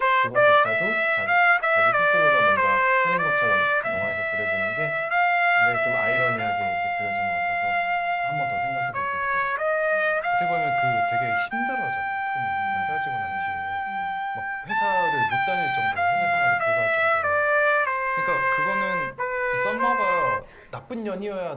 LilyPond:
\new Staff \with { instrumentName = "trumpet" } { \time 4/4 \tempo 4 = 94 c''8 d''8 e''4 f''8 e''8 d''4 | c''4 d''4 e''2 | f''4 e''4 f''2~ | f''2 cis''4 dis''4 |
f''2 g''2~ | g''2. a''4 | g''4 f''4 e''4 d''4 | c''2 b'4 c''4 | }